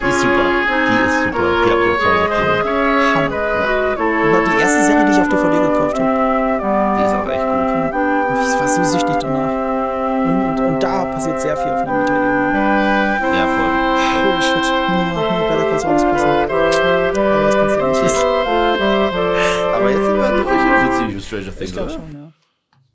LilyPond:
<<
  \new Staff \with { instrumentName = "flute" } { \time 4/4 \tempo 4 = 91 cis''4 gis''4 cis''4 dis''4 | e''4 dis''4 cis''4 fis''4 | d''4 e''4 d''4 e''4 | g''4. f''8 e''2~ |
e''4. f''8 g''2~ | g''2. e''4 | f''4 e''4 d''4 e''4 | f''8 e''8 d''2 c''4 | }
  \new Staff \with { instrumentName = "oboe" } { \time 4/4 gis'2 ais'8 cis''4 c''8 | cis''4 b'4 a'2 | g'1~ | g'1~ |
g'2. b'4 | c''1~ | c''8 b'8 c''4 b'4 c''4~ | c''2~ c''8 b'8 g'4 | }
  \new Staff \with { instrumentName = "clarinet" } { \time 4/4 f'4 dis'4 f'4 gis'4~ | gis'4. fis'8 e'4 d'4~ | d'4 c'4 b4 c'4 | d'8 c'8 d'4 c'2~ |
c'2 d'2 | e'2. a'8 g'8 | f'4 g'2. | f'8 g'8 a'4 g'8. f'16 e'4 | }
  \new Staff \with { instrumentName = "bassoon" } { \time 4/4 cis'4 c'4 ais4 gis4 | cis'4 gis4 a4 d'4 | b4 c'4 g4 c'4 | b2 c'2 |
c4 c'4 b4 g4 | c'2. a4 | d'8 d8 e8 f8 g4 c'8 b8 | a8 g8 f4 g4 c4 | }
>>